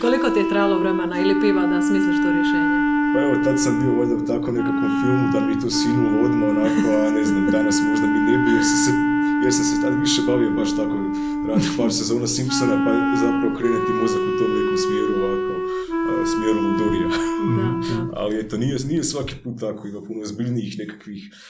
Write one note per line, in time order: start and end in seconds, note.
0.00 1.11 E4
1.11 4.51 D4
4.53 5.66 C#4
5.67 12.45 D4
12.45 13.58 C#4
13.58 15.85 F#4
15.87 18.14 E4